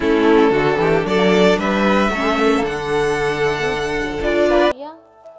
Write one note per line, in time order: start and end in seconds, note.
0.00 0.50 A3
0.00 0.52 C#4
0.00 0.51 E4
0.00 1.06 A4
0.50 0.76 D3
0.50 2.12 D4
0.50 0.77 F#4
0.78 1.04 E3
0.78 1.06 G4
1.05 1.57 F#3
1.05 1.58 A4
1.05 1.58 D5
1.58 2.09 G3
1.58 2.11 B4
1.58 2.65 E5
2.09 2.60 A3
2.09 4.49 A4
2.15 2.63 C#4
2.60 4.18 D3
2.60 4.21 D4
2.60 4.23 F#5
4.21 4.71 D4
4.21 4.71 F4
4.21 4.71 D5
4.49 4.71 B4